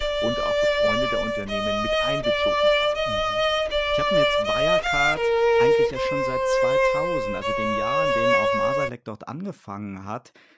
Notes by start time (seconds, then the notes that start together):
0.00 D5
1.48 D#5
2.23 D5
2.95 D#5
3.70 D5
4.44 D#5
4.82 F5
5.15 A#4
5.94 C5
7.41 C#5